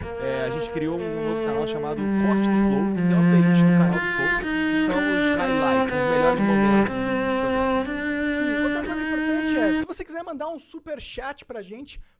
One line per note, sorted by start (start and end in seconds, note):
0.02 0.98 A#3
0.98 1.96 A3
1.96 2.95 G3
2.95 3.93 F3
3.93 4.42 F4
4.42 4.91 D#4
4.93 5.39 D4
5.39 5.88 C4
5.89 6.37 B3
6.37 6.86 G3
6.87 7.85 C4
7.85 8.83 D4
8.85 9.84 D#4